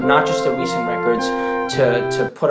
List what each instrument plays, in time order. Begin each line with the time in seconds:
0.00 tuba A3, trombone C4, horn C5, trumpet F5
0.57 tuba F3, trombone F4, horn A#4
0.84 horn A4
1.13 tuba C4, horn A#4, trumpet G5
1.71 tuba C3, trombone E4, horn G4